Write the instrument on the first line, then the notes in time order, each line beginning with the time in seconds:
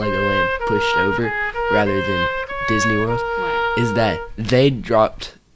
oboe
0.00 C5
0.59 A#4
1.22 G#4
1.54 A#4
1.85 C5
2.48 C#5
3.07 A#4